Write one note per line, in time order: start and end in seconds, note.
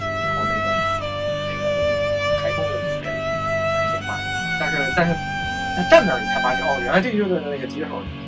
0.00 1.00 E5
1.00 3.00 D5
3.04 4.00 E5
4.00 5.00 F#5
5.02 7.02 G5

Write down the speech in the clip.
然后那个那个台风就特别男性化，但是但是他站那儿，你才发现哦，原来这个乐队的那个吉他手